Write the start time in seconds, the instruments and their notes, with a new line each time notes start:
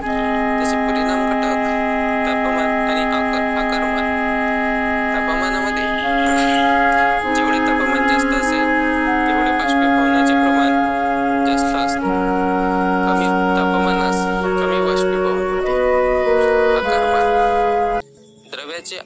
0.00 bassoon G#3, clarinet C4, oboe G#4, flute D#5
6.00 bassoon C#4, clarinet C#4, flute F5
7.20 bassoon C4, clarinet D#4, flute G#5
7.82 clarinet C#4
8.42 clarinet D#4
9.04 flute F#5
9.61 bassoon C#4, clarinet C#4, flute F5
10.83 bassoon C#3
12.01 bassoon F#3, oboe A#4, flute F#5
14.40 clarinet F#4, flute C#5
15.61 bassoon B3, oboe B4, flute D#5
16.24 bassoon A#3
16.81 bassoon G#3, clarinet G#4, flute F5